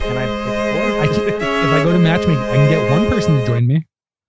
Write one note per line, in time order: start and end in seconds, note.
0.00 1.40 G#3
0.00 3.58 G#4
0.00 1.40 C5
0.00 1.39 D#5
1.39 1.86 C#4
1.39 1.86 C#5
1.39 1.85 E5
1.86 3.59 G#3
1.86 3.59 C5
1.86 3.59 D#5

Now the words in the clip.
Can I make it four? I can, if I go to matchmaking, I can get one person to join me.